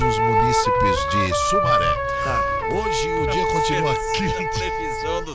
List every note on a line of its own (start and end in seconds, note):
0.00 0.64 A4
0.64 0.95 B4
0.95 1.28 C#5
1.30 1.95 D5
1.95 2.61 C#5
2.61 5.25 A4